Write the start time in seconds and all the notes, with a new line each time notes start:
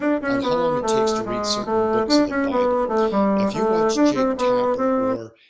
0.00 D4
0.21 C#4
0.42 B3
0.82 A3
1.25 G#3
1.65 A3
2.07 D4
2.29 C#4
2.50 B3
2.88 A3
3.11 G3
3.53 A3
3.94 D4
4.14 C4
4.37 B3
4.77 C4